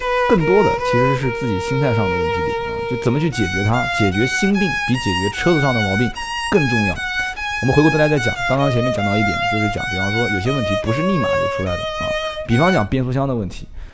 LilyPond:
\new Staff \with { instrumentName = "violin" } { \time 4/4 \tempo 4 = 149 b'4 ais'4 b'4 ais'4~ | ais'1~ | ais'16 fis''4 f''4 fis''4 gis''8.~ | gis''16 ais''4 fis''2 ais''8.~ |
ais''16 gis''4 fis''4 gis''4.~ gis''16~ | gis''16 fis''8 f''8 dis''4 f''4.~ f''16~ | f''16 fis''4.~ fis''16 dis''4 cis''4~ | cis''4 dis''2 fis''4 | }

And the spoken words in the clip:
更多的其实是自己心态上的问题点啊，就怎么去解决它？解决心病比解决车子上的毛病更重要。我们回过头来再讲，刚刚前面讲到一点，就是讲，比方说有些问题不是立马就出来的啊，比方讲变速箱的问题，